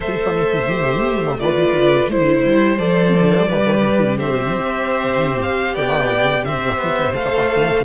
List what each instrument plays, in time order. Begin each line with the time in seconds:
0.00 cello A3, viola A4, violin C5 E5
0.68 viola G4
1.39 viola F4, violin B4 D5
2.10 viola E4, violin C5
2.45 cello G3
2.78 cello F3, viola A4, violin D5
3.48 cello G3, viola G4, violin B4
4.18 cello C4, violin C5 E5
5.41 violin F5
5.73 cello B3, violin D5 G5
6.44 cello C4, violin C5 E5
6.77 cello B3
7.15 cello A3, viola A4, violin F5